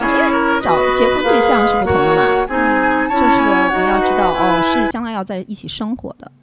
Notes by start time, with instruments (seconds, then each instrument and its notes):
0.00 bassoon C#4, clarinet E4, oboe G#4, flute C#5
0.32 oboe A#4
0.59 bassoon B3, clarinet F#4, oboe B4, flute D#5
1.23 bassoon A#3, clarinet G#4, flute F5
1.56 bassoon G#3
1.84 bassoon A#3, clarinet F#4, oboe C#5, flute F#5
2.46 bassoon C4, clarinet D#4, oboe G#4, flute G#5
3.08 bassoon C#4, clarinet E4, oboe C#5, flute A5
3.39 flute G#5
3.68 bassoon D#4, clarinet F#4, flute F#5
4.01 oboe B4
4.33 bassoon E4, clarinet E4, flute G#5